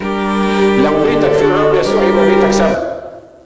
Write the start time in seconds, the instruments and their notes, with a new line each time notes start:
0.00 cello G3, viola D4, violin G4 A#4
0.91 cello D3, violin A4
1.41 violin F#4
1.83 cello G3, violin G4 A#4